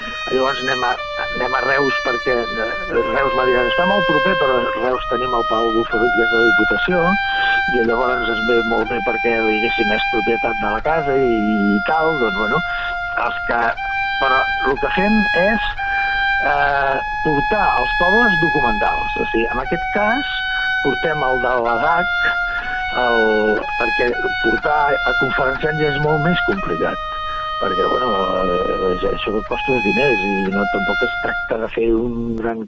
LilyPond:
\new Staff \with { instrumentName = "oboe" } { \time 4/4 \tempo 4 = 61 dis''4 d''2 c''4~ | c''4 dis''4 f''4 g''4 | f''4 g''2 f''4~ | f''2 g''4 gis''4 |
g''4 gis''2. | fis''2 f''4 fis''4 | gis''8 fis''8 f''4 fis''8 f''8 dis''4~ | dis''2 gis''4 f''4 | }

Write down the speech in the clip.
Llavors anem a, anem a Reus perquè eh, Reus m'ha dit, està molt proper, però Reus tenim el Pau Buferut, que és de la Diputació, i llavors es ve molt bé perquè, diguéssim, és propietat de la casa i, i tal, doncs, bueno, els que... Però el que fem és eh, portar als pobles documentals. O sigui, en aquest cas, portem el de l'ADAC, el, perquè portar a conferenciants ja és molt més complicat perquè bueno, eh, això que costa els diners i no tampoc es tracta de fer un gran